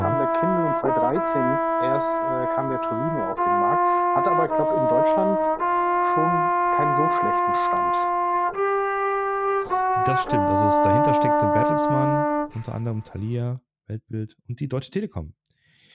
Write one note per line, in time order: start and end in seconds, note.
0.00 0.84 E4
0.86 1.13 D#4
1.13 3.36 E4
3.36 4.48 F4
4.48 5.59 D#4
5.59 8.53 F4
8.54 9.66 G4
9.69 10.25 F#4
10.26 12.50 D4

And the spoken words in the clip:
kam der Kindle und 2013 erst äh, kam der Tolino auf den Markt, hatte aber ich glaube in Deutschland schon keinen so schlechten Stand. Das stimmt. Also es, dahinter steckte Bertelsmann, unter anderem Thalia, Weltbild und die Deutsche Telekom.